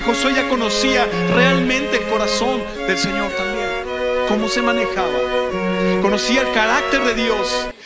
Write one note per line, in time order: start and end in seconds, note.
0.00 0.55 C#4
0.00 3.28 G#4
0.00 0.55 C#5
0.00 0.54 F5
0.55 1.10 G#3
0.55 1.10 C5
0.55 1.10 D#5
1.10 1.66 F3
1.10 1.64 C#5
1.10 1.66 C#5
1.64 2.75 G#3
1.64 2.74 C5
1.64 2.74 D#5
2.74 3.30 C#4
2.74 3.84 C#5
2.74 3.29 F5
3.28 3.83 A#3
3.28 7.69 F#4
3.28 3.56 F#5
3.56 3.83 F5
3.83 4.38 B3
3.83 4.37 B4
3.83 4.41 D#5
4.37 4.94 A#3
4.37 4.92 C#5
4.37 4.95 C#5
4.94 5.49 B3
4.94 5.52 B4
4.94 5.49 D#5
5.49 6.05 F#3
5.49 6.01 A#4
5.49 6.04 C#5
6.01 6.59 B3
6.01 6.56 B4
6.01 6.61 D#5
6.59 7.14 A#3
6.59 7.16 C#5
6.59 7.15 E5
7.15 7.71 B3
7.15 7.71 B4
7.15 7.70 D#5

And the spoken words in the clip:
Josué ya conocía realmente el corazón del Señor también. Cómo se manejaba. Conocía el carácter de Dios